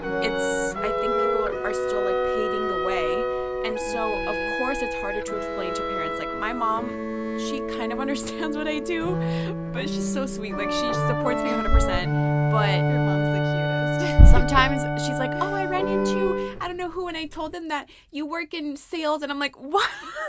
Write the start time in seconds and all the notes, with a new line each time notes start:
0.00 F#3 C#4 A#4 F#5
0.75 G#3 G#4 B4 E5
1.12 A#3
1.51 B3 F#4 D#5
3.74 E4 G#5
5.26 G#3 E5
6.74 A3 A4 C#5
9.03 E3
9.78 G3
10.50 F#3 D4 D5
10.92 D3
11.24 A3 E5
11.64 C#4
12.01 D3 D4 F#5
15.77 G3 G4 B4